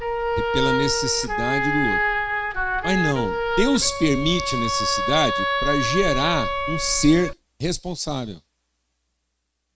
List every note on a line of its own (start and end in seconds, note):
0.00 1.28 A#4
1.28 2.54 G#4
2.54 2.82 F#4
2.82 3.14 G#4
3.14 3.78 A#4
3.81 7.32 C#5